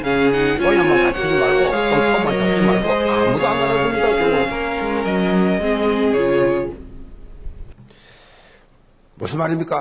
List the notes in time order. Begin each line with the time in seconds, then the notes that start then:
0.00 C#3 C#4 G#4 F5
0.32 D#4 F#5
0.57 C#4 F4 C#5 G#5
0.86 C4
1.13 A#3 F#4 F#5
1.71 G#3 G#4 F5
2.26 F#3 A#4 D#5
2.82 G#3 G#4 C5
3.37 C#3 C#5 F5
3.91 C#4 G#4
4.20 C4
4.48 A#3 A#4
4.80 G#3
5.04 F#3 D#5
5.58 G#3 C4 G#4
6.13 C#3 F4 C#5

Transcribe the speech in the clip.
모양만 갖추지 말고, 똥포만 잡지 말고, 아무도 안 알아줍니다, 그거. 무슨 말입니까?